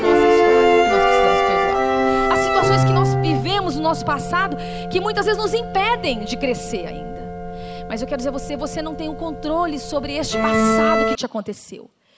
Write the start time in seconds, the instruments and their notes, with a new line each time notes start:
0.00 double bass D4, saxophone F4, viola A4, violin F5
0.44 double bass C4
0.87 double bass B3, saxophone G4, viola D5
1.72 double bass C4, viola C5, violin E5
2.61 double bass C3
3.00 violin F5
3.43 double bass F3, saxophone A4
10.31 double bass A3, violin E5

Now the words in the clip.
nossa história que nós precisamos perdoar. Há situações que nós vivemos no nosso passado que muitas vezes nos impedem de crescer ainda. Mas eu quero dizer a você, você não tem o controle sobre este passado que te aconteceu.